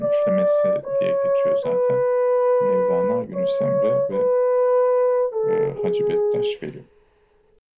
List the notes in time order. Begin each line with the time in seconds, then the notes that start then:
0.00 D5
0.83 C#5
1.62 B4
3.32 C#5
4.10 B4
5.32 A4
5.75 G#4